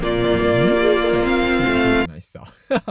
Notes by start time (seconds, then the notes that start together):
0.00 A#2 A#3 F4 D5
0.40 A#3
1.23 C4 F5
1.66 A3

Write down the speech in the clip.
なんかもう無理ゲーじゃないですか。給料増えてないしさ。